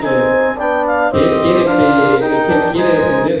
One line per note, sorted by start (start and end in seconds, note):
0.00 0.58 C4
0.00 0.55 D#4
0.00 0.56 C5
0.00 0.57 G#5
0.56 1.11 B3
0.56 1.13 D4
0.56 1.10 D5
0.56 0.85 G5
0.86 1.11 F5
1.10 1.64 C4
1.10 1.67 G4
1.10 1.92 C5
1.10 1.65 D#5
1.64 2.19 D4
1.64 2.20 F4
1.64 2.20 F5
1.94 2.75 A#4
2.20 2.72 D#4
2.20 2.47 D#4
2.20 2.75 G5
2.47 2.75 D4
2.72 3.27 G#3
2.72 3.28 D#4
2.72 3.28 C5
2.72 3.28 G#5